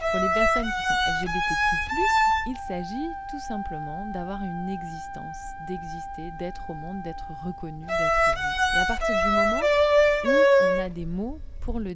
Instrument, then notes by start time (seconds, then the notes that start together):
violin
0.00 E5
0.62 F#5
1.25 G#5
1.88 A5
2.51 G5
7.88 E5
8.35 F#5
9.01 E5
9.61 D5
10.24 C#5